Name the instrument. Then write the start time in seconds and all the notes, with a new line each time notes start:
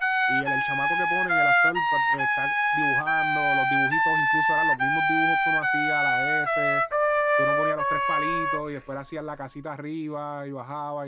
trumpet
0.00 F#5
0.45 G#5
1.29 F5
1.74 A#5
2.17 G#5
3.05 G5
3.90 A5
4.79 G5
5.62 F#5
6.45 E5
6.91 D5
7.77 C#5